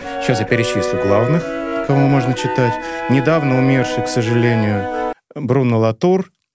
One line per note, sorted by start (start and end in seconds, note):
0.00 0.48 A#3
0.00 0.48 C#4
0.00 0.47 C#5
0.00 0.49 F#5
0.47 1.40 B3
0.47 1.42 F#4
0.47 1.63 B4
0.47 0.93 D5
0.93 1.39 D#5
1.40 1.86 C#4
1.40 1.87 E4
1.40 1.87 E5
1.63 1.86 A#4
1.87 2.10 B3
1.87 2.10 D#4
1.87 4.90 B4
1.87 2.34 F#5
2.10 2.34 C#4
2.10 2.34 E4
2.34 2.58 D#4
2.34 2.58 F#4
2.34 2.81 A5
2.58 2.80 B3
2.58 2.81 D#4
2.80 3.27 E4
2.80 3.28 E4
2.80 3.28 G#5
3.28 4.23 B3
3.28 4.21 D#4
3.28 4.23 F#5
4.21 4.68 E4
4.21 4.69 E4
4.21 4.68 G#5
4.68 5.13 B3
4.68 5.13 D#4
4.68 5.13 F#5
4.90 5.13 A4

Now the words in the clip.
Сейчас я перечислю главных, кого можно читать. Недавно умерший, к сожалению, Бруно Латур,